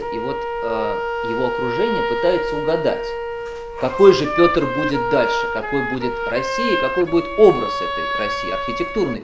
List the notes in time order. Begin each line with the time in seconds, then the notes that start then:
0.00 A#4
3.88 C5
4.23 D5
4.59 C5
4.92 A#4
5.61 G#4
5.99 A#4
6.33 C5
7.06 C#5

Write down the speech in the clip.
и вот э, его окружение пытается угадать, какой же Петр будет дальше, какой будет Россия, какой будет образ этой России, архитектурный